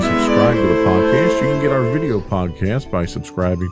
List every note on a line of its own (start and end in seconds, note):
0.00 0.57 G#3
0.00 0.54 B3
0.00 2.14 E4
0.00 0.27 E5
0.27 0.53 D5
0.53 2.15 A3
0.53 2.18 A3
0.53 2.14 C5